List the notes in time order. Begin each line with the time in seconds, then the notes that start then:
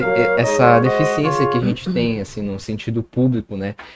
0.00 F#3 A#3 C#5 F5
0.42 G#3 D#4 D#5
0.62 F4 C#5
0.80 F#4 C5 D#5
1.22 C#3 F4 G#4 C#5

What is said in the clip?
e- e- essa deficiência que a gente tem, assim, no sentido público, né?